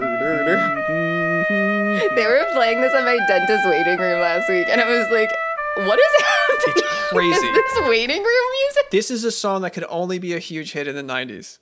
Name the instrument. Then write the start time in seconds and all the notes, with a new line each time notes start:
trumpet
0.00 E5
0.75 D#5
2.39 E5
3.17 G5
3.97 E5
5.56 D5
7.17 C5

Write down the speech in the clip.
Mm-hmm. They were playing this in my dentist waiting room last week and I was like, what is happening? It's crazy. Is this waiting room music? This is a song that could only be a huge hit in the 90s.